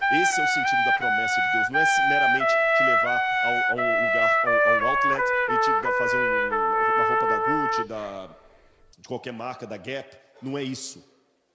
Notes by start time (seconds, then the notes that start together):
0.00 G5
0.32 F#5
0.64 G5
1.00 F#5
1.73 G5
2.39 E5
3.05 F#5
3.77 E5
4.45 D5
4.80 C#5
5.17 B4
5.48 A4
5.83 B4
6.50 A4